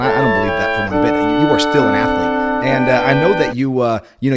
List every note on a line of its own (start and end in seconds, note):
0.00 0.88 A3
0.00 0.89 E4
0.00 0.90 C#5
0.00 0.47 A5
0.47 0.90 G5
0.89 3.53 D4
0.89 1.76 D4
0.89 2.65 A4
0.89 2.66 F#5
1.76 2.65 C4
2.65 3.53 B3
2.65 3.53 B4
2.65 3.53 G5